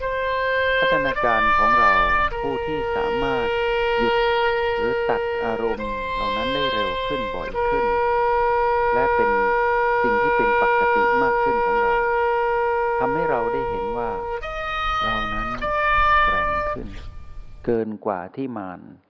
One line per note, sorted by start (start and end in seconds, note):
0.00 1.15 C5
1.15 2.30 D5
2.31 5.77 A#4
5.78 7.51 C5
7.53 14.41 A#4
14.41 15.57 D#5
15.60 16.76 D5